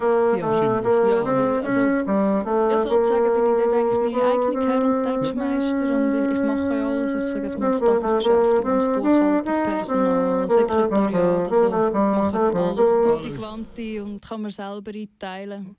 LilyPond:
\new Staff \with { instrumentName = "bassoon" } { \time 4/4 \tempo 4 = 146 ais4 a4 ais4 c'4 | cis'4 g4 a4 ais4~ | ais2 b4 c'4~ | c'4 cis'2.~ |
cis'2~ cis'8 c'8 ais8 a8 | ais4 c'4 d'4 dis'4 | c'4. ais8 a8 g8 f4 | ais8 a8 g4 a8 f8 ais4 | }